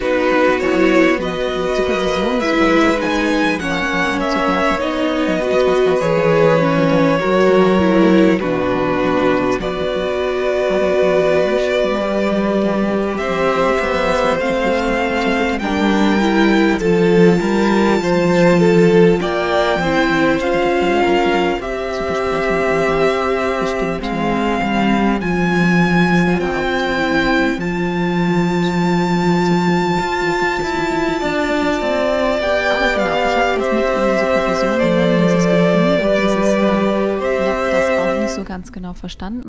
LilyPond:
<<
  \new Staff \with { instrumentName = "violin" } { \time 4/4 \tempo 4 = 50 b'8 cis''8 dis''4 e''8 gis''8 fis''8 e''8 | dis''4 cis''2 b'4 | d''2. e''4 | f''4 g''4 a''2 |
g''4 f''4 e''2 | f''4 gis''4 g''4 a''4~ | a''2. g''8 f''8 | e''4 d''2 e''4 | }
  \new Staff \with { instrumentName = "violin" } { \time 4/4 fis'4 b'2 cis''4~ | cis''8 b'4. ais'4 fis'4 | b'2. c''4~ | c''4 ais'4 a'8 ais'8 c''8 a'8 |
d''8 c''4 ais'8 c''2~ | c''1~ | c''2 d''2 | c''2 b'4 c''4 | }
  \new Staff \with { instrumentName = "viola" } { \time 4/4 dis'8 e'8 fis'4 e'8 dis'8 cis'4 | dis'8 fis'8 gis'8 cis'8 fis'8 e'8 d'4 | fis'2 g'2 | c'4 d'8 e'8 f'2~ |
f'8 e'8 f'4 g'2 | c'4 f'4. e'8 f'4~ | f'2. g'4~ | g'4 a'4 g'2 | }
  \new Staff \with { instrumentName = "cello" } { \time 4/4 b4. ais8 gis4 ais4 | b4 e4 fis4 b,4 | b2 g4 c'8 b8 | a4 g4 f8 g8 f4 |
ais8 c'8 cis'4 c'2 | gis8 g8 f4 c'4 f4~ | f4 f'8 e'8 d'8 c'8 b4 | c'4 f4 g4 c'4 | }
>>